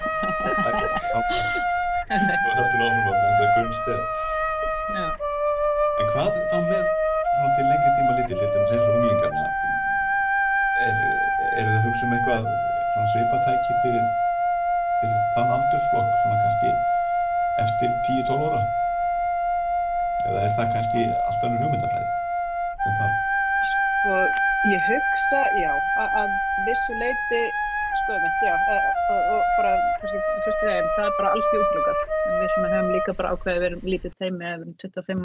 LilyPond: \new Staff \with { instrumentName = "flute" } { \time 4/4 \tempo 4 = 58 dis''4 f''4 g''4 f''8 dis''8~ | dis''4 d''4 dis''4 f''4 | d''4 g''2. | f''1~ |
f''1~ | f''2 g''2~ | g''2 gis''4 g''4 | f''4 dis''4 d''4 dis''4 | }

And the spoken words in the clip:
bara... Svo heldur áfram að með þetta grunnstef. Já. En hvað þá með svona til lengri tíma litið, til dæmis eins og unglingarna, er, er það hugsa um eitthvað svona svipatæki fyrir, fyrir þann aldursflokk, svona kannski eftir 10-12 óra? Eða er það kannski allt önnur hugmyndafræði sem þarf? Sko, ég hugsa, já, að, að vissu leiti, sko, ég mitt, já, og, og bara, kannski fyrst þegar, það er bara alls ekki útlökað, en við svona höfum líka bara ákveðið, við erum lítið teimi, við erum 25